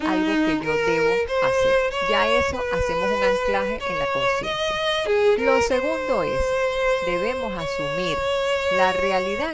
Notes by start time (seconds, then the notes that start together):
0.00 D#4
0.62 A#4
1.27 C5
1.90 C#5
2.52 B4
3.80 C#5
4.43 D#5
5.06 G#4
5.37 A#4
5.70 C5
7.58 C#5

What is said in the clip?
algo que yo debo hacer. Ya eso hacemos un anclaje en la conciencia. Lo segundo es, debemos asumir la realidad